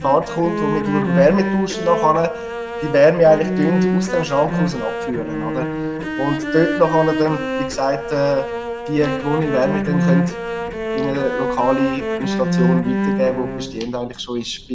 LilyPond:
\new Staff \with { instrumentName = "cello" } { \time 4/4 \tempo 4 = 140 c'8 ais8 gis4 g8 f8 g4 | a4 ais2~ ais8 gis8 | fis4. b8 ais8 f8 ais4 | dis2 dis'4 d'4 |
dis'4 c'4 ais2~ | ais4 c'8 ais8 a8 g8 f4 | ais4 a4 b4 c'4 | a8 g8 f4 g4 c4 | }